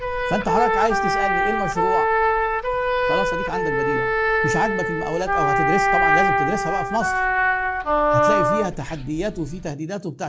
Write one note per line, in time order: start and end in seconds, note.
0.00 0.44 B4
0.45 0.89 A4
0.89 1.75 G4
1.75 2.62 A4
2.63 3.50 B4
3.52 5.25 A4
5.25 6.99 G4
6.99 7.84 F#4
7.84 8.71 D4